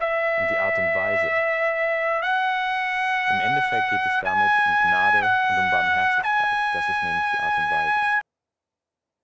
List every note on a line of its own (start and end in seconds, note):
0.00 2.22 E5
2.22 4.22 F#5
4.24 5.22 G#5
5.22 6.22 F#5
6.23 8.21 G#5